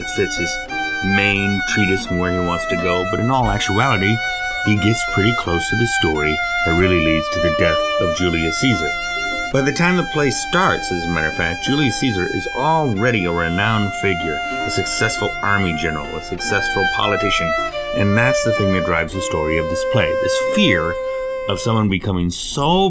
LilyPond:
\new Staff \with { instrumentName = "violin" } { \time 4/4 \tempo 4 = 88 fis''4 g''4 fis''4 e''4~ | e''4 fis''2 f''4 | g''4 f''4 d''2 | f''2 g''2~ |
g''2. f''4~ | f''1 | g''4 e''4 d''2 | c''1 | }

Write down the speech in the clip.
it fits his main treatise and where he wants to go, but in all actuality, he gets pretty close to the story that really leads to the death of Julius Caesar. By the time the play starts, as a matter of fact, Julius Caesar is already a renowned figure, a successful army general, a successful politician, and that's the thing that drives the story of this play this fear of someone becoming so